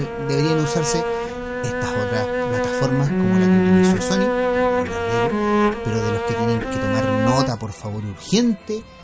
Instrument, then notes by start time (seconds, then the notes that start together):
cello
0.00 A#3
1.29 B3
3.08 F#3
3.97 B3
4.86 A#3
5.30 G#3
5.72 A#3
6.63 C4